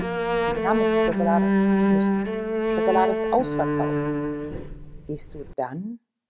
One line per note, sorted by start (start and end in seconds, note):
0.00 0.55 A#3
0.55 1.12 A3
1.12 2.25 G3
2.25 3.39 A3
3.39 4.52 D3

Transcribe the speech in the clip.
und die haben Schokolade nicht mehr, Schokolade ist ausverkauft, gehst du dann